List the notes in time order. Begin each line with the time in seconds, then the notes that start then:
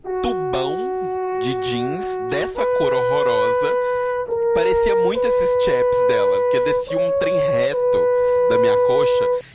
0.04 F#4
2.55 B4
4.28 A#4
5.14 B4
6.86 C#5
7.71 B4